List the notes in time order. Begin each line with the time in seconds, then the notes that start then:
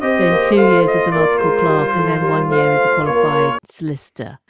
0.00 C4 G4 C5 D#5
0.31 A#3
0.54 A3 F4 F5
0.86 D#5
1.10 A#3 A#4 D5
1.37 G#3 C5
1.65 G3
1.93 F3 A4
2.19 G3 A#4
2.48 A3 C5 F5
3.02 A#3 A#4 C#5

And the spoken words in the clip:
then two years as an article clerk, and then one year as a qualified solicitor.